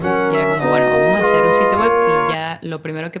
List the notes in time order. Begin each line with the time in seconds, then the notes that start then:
0.00 F#3 C#4 A#4 F#5
0.33 E5
0.60 B3 D#4 F#4 D#5
0.91 A#3
1.16 G#3 F4 B4
1.76 A#3 A#4 C#5